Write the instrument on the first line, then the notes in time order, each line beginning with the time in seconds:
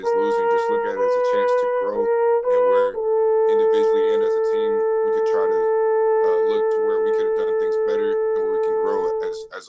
horn
0.02 A#4
0.95 B4
1.95 A#4
2.43 B4
2.94 A4